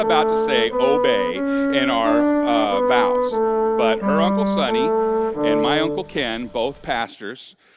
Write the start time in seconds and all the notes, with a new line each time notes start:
0.00 A3
0.70 B3
1.32 C#4
2.03 D4
2.68 B3
3.30 A3
4.01 G3
4.65 A3
5.33 D3